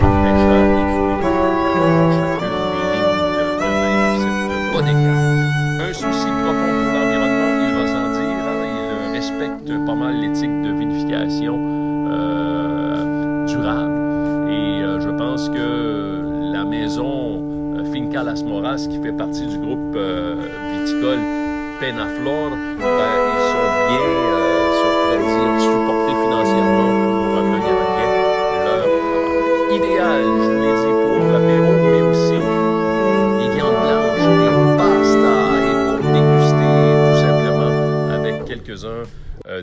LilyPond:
<<
  \new Staff \with { instrumentName = "violin" } { \time 4/4 \tempo 4 = 50 b'4 cis''4 d''4 e''8 fis''16 g''16 | fis''4 e''2. | fis''1~ | fis''1~ |
fis''2. e''4 | d''4 cis''2 d''4 | b'4 cis''4 b'4 cis''4 | d''4 e''4 d''2 | }
  \new Staff \with { instrumentName = "saxophone" } { \time 4/4 g'2 a'4 b'4 | a'1~ | a'1~ | a'1~ |
a'2. b'4~ | b'4 a'2. | b'4. a'4 gis'8 a'4~ | a'8 g'16 fis'16 g'4 fis'2 | }
  \new Staff \with { instrumentName = "saxophone" } { \time 4/4 d'4 e'4 d'2~ | d'4 cis'2. | d'1~ | d'1~ |
d'2. b4 | e'2. fis'4 | e'1 | a8 d'4 cis'8 a2 | }
  \new Staff \with { instrumentName = "double bass" } { \time 4/4 g4 fis8 e8 fis4 g4 | d4 a2. | d1~ | d1~ |
d4 d'2 gis4~ | gis4 a4 g4 fis4 | gis4 a4 e4 a8 g8 | fis8 e16 d16 a4 d2 | }
>>